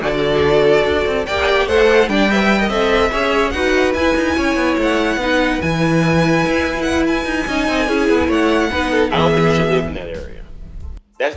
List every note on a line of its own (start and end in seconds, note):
0.00 0.84 D3
0.00 1.24 F#4
0.00 1.26 A4
0.00 1.26 D5
0.84 1.05 D4
1.06 1.26 C4
1.26 1.67 A#3
1.26 1.68 G4
1.26 1.67 D5
1.26 1.67 G5
1.67 2.07 A3
1.67 2.09 A4
1.67 2.08 C5
1.67 2.08 F#5
2.07 2.69 G3
2.07 2.29 D4
2.07 2.30 D5
2.07 2.69 G5
2.30 2.61 B4
2.30 2.58 E5
2.58 2.70 A#4
2.58 3.10 D#5
2.69 3.10 C4
2.69 3.11 A4
2.69 3.50 E5
3.11 3.53 C#4
3.11 3.53 G#4
3.11 3.52 C#5
3.50 3.94 D#4
3.50 3.95 F#4
3.50 4.36 B4
3.50 3.92 F#5
3.94 4.15 E4
3.94 5.20 E4
3.94 4.77 G#5
4.16 4.37 D#4
4.36 4.55 C#4
4.36 5.19 C#5
4.55 4.76 B3
4.77 5.16 A3
4.77 5.61 F#5
5.16 5.58 B3
5.16 5.60 D#4
5.16 7.47 B4
5.60 6.45 E3
5.60 7.46 E4
5.60 6.82 G#5
6.46 7.25 E4
6.82 7.02 F#5
7.07 8.31 G#5
7.25 7.46 D#4
7.47 7.67 C#4
7.47 7.87 D#4
7.47 7.88 D#5
7.67 7.88 C4
7.87 8.09 C#4
7.87 8.70 E4
7.87 8.27 G#4
8.09 8.28 B3
8.27 8.69 A3
8.27 8.68 C#5
8.27 9.10 F#5
8.71 9.13 B3
8.71 9.12 D#4
8.71 8.91 B4
8.91 9.10 A4
9.10 9.95 E3
9.10 9.97 B3
9.10 9.93 G#4
9.10 9.92 E5